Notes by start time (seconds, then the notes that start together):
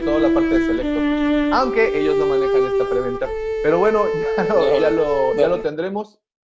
0.00 E4
0.81 D4
1.59 G4
3.25 A4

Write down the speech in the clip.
todo la parte de Selecto. Aunque ellos no manejan esta preventa. Pero bueno, ya lo, No, ya lo, ya no. lo tendremos.